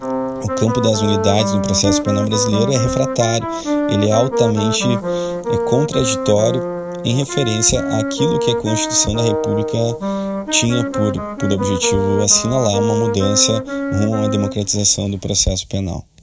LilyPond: \new Staff \with { instrumentName = "bassoon" } { \time 4/4 \tempo 4 = 132 c4 c'8 b8 a4 g4 | d'8 c'8 b8 g8 c'4 f'8 e'8 | d'4 c'8 ais8 a8 g8 f4 | ais4 c'4 f2 |
f'4 cis'4 ais4 dis'4 | dis2 g4 dis'8 cis'8 | c'8 gis8 cis'8 b8 ais4 gis4 | ais4 c'4 cis'4 c'4 | }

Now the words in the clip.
o campo das unidades no processo penal brasileiro é refratário, ele é altamente é, contraditório em referência àquilo que a Constituição da República tinha por, por objetivo assinalar uma mudança rumo uma democratização do processo penal.